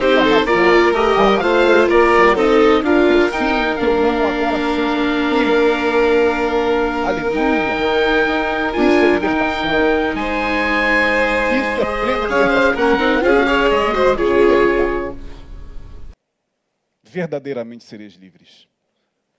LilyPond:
<<
  \new Staff \with { instrumentName = "oboe" } { \time 4/4 \tempo 4 = 127 c''4 d''4 dis''4 f''4 | d''4 dis''4 f''4 g''4 | f''1~ | f''2.~ f''8 g''8~ |
g''2~ g''8 gis''4 g''8~ | g''4. gis''2~ gis''8~ | gis''4 dis''4 f''4 fis''4 | f''4 dis''4 cis''2 | }
  \new Staff \with { instrumentName = "violin" } { \time 4/4 g'8 a'8 ais'2 c''4 | ais'4 a'4 ais'2~ | ais'1~ | ais'1~ |
ais'1~ | ais'4. c''2~ c''8~ | c''2 cis''8 c''8 ais'4 | gis'8 cis''4 c''8 gis'2 | }
  \new Staff \with { instrumentName = "viola" } { \time 4/4 dis'4 f'4 g'4 f'4~ | f'4 dis'4 f'4 dis'4 | d'1~ | d'2.~ d'8 dis'8~ |
dis'2~ dis'8 f'4 dis'8~ | dis'1~ | dis'4 gis'2 cis'8 dis'8 | f'16 fis'16 gis'4 fis'8 f'2 | }
  \new Staff \with { instrumentName = "bassoon" } { \time 4/4 c'4 ais4 a8 g8 a4 | ais4 c'4 d'4 dis'4 | ais1~ | ais2.~ ais8 dis'8~ |
dis'8 dis4 dis'4 d'4 dis'8~ | dis'8 dis4 gis2~ gis8~ | gis2 cis'4 ais8 c'8 | cis'4 gis4 cis2 | }
>>